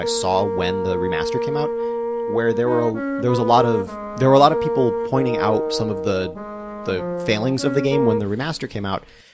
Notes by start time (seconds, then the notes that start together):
0.00 A#3
2.64 D#4
2.93 C#4
3.26 B3
3.53 A#3
3.85 G#3
4.48 A#3
5.11 D#3
6.34 G#3
6.95 F3
7.56 C#4
7.89 A#3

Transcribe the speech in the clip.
I saw when the remaster came out, where there were a, there was a lot of there were a lot of people pointing out some of the the failings of the game when the remaster came out,